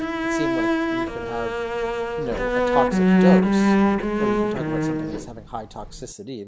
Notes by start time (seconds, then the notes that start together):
0.00 E4
1.07 A#3
2.37 B3
2.91 F#3
3.43 G3
4.01 G#3
4.57 D#3